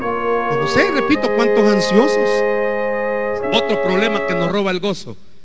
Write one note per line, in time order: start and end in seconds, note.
0.00 1.09 A#3
0.00 0.57 F4
0.00 1.13 A#4
0.00 1.13 C#5
0.57 1.13 G4
1.09 3.36 G#3
1.09 4.51 G#4
1.09 3.38 C5
1.09 3.39 D#5
3.38 4.51 C#4
3.38 4.51 C#5
3.38 4.51 E5